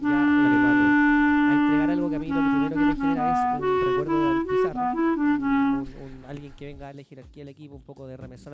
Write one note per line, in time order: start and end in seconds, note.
0.00 2.24 D4
2.26 2.70 C#4
2.72 2.94 D4
2.95 3.15 C#4
3.15 3.58 B3
3.58 4.03 F#4
4.04 4.45 E4
4.45 4.67 F#4
4.72 4.93 B3
4.93 5.16 E4
5.16 5.37 D4
5.37 5.82 C#4